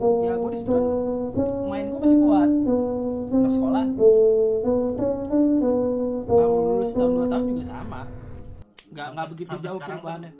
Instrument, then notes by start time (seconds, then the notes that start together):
tuba
0.00 A#3
0.67 B3
1.35 C#4
2.01 D4
2.66 B3
3.31 C4
3.98 A3
4.63 B3
4.98 C#4
5.30 D4
5.60 B3
6.28 A#3
6.94 B3